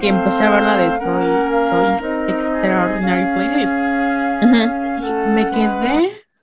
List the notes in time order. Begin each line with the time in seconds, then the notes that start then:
0.00 A3 C4 C5 F5
0.99 A#3 C#4 A#4 F#5
1.50 F5
1.99 C4 D#4 D#5
2.52 G#4
3.00 C#4 F5
5.00 A3 A4 F#5
5.51 G#3 B4